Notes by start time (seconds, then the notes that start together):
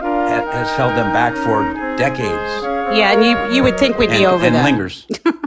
0.00 D4 F4 A#4 F5
0.43 D#4 G5
1.30 C#4 A#5
1.74 C4 G#4 G#5
2.18 G#3 G#4 C5
2.61 C#4 C#5 F5
2.84 C4
3.08 A#3 A#4
3.26 G#3
3.49 F#3 D#5
3.90 G#3 G#4 C5
4.36 D#4 G#5